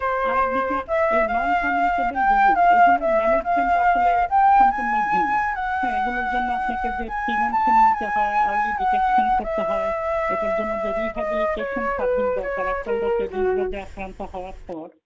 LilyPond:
\new Staff \with { instrumentName = "flute" } { \time 4/4 \tempo 4 = 140 c''2 e''4 f''4~ | f''4 g''4 f''4 e''4 | f''2 g''4 gis''4~ | gis''4 fis''2.~ |
fis''8 gis''4 a''4 gis''4.~ | gis''8 fis''4. e''2~ | e''2 dis''4 cis''4 | b'4 cis''4 ais'4 fis'4 | }